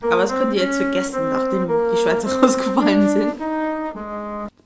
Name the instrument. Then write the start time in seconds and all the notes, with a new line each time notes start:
bassoon
0.02 A#3
0.28 C4
0.55 C#4
1.12 C4
1.67 A#3
2.24 C4
2.78 D4
3.39 D#4
3.94 G#3